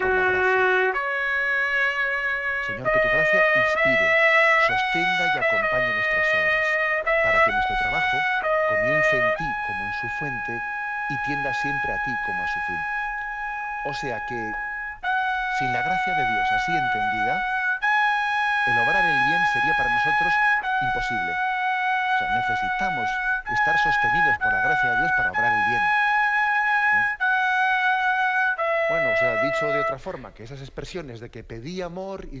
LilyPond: \new Staff \with { instrumentName = "trumpet" } { \time 4/4 \tempo 4 = 64 fis'4 cis''2 dis''4 | e''4 fis''8. e''16 dis''4. e''8 | fis''4 dis''4 gis''2~ | gis''1 |
fis''2. gis''4~ | gis''2 fis''2~ | fis''4 gis''4 fis''4 gis''4~ | gis''4 fis''4. e''4. | }